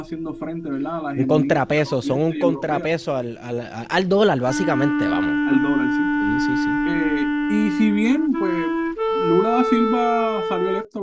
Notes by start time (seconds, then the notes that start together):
0.00 E4
4.47 D4
8.30 E4
8.95 A4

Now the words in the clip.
haciendo frente, ¿verdad? A la Un contrapeso, son un contrapeso al, al, al- al dólar, básicamente, vamos. Al dólar, sí. Sí, sí, sí. Eh, y si bien, pues, Lula da Silva salió electo,